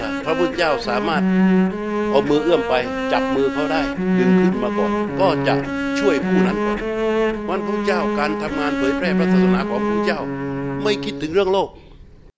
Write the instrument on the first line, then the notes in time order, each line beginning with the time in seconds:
cello
0.00 C#4
0.24 C4
0.54 A#3
0.83 G#3
1.14 F#3
1.70 G#3
2.28 A#3
2.83 C4
3.39 C#4
3.96 F#3
4.52 G#3
5.08 C#3
5.65 C#4
6.22 F#3
6.49 G#3
6.80 A3
7.34 G#3
8.48 C#4
9.02 F#3
9.60 G#3
10.15 C#3